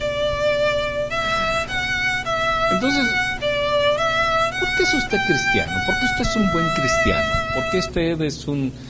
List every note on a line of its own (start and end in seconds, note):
0.00 1.10 D5
1.10 1.66 E5
1.67 2.24 F#5
2.25 2.81 E5
2.81 3.38 F#5
3.41 3.97 D5
3.97 4.51 E5
4.51 5.08 F#5
5.09 5.66 G5
5.67 6.23 F#5
6.23 7.90 E5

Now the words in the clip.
Entonces, ¿por qué es usted cristiano? ¿Por qué usted es un buen cristiano? ¿Por qué usted es un,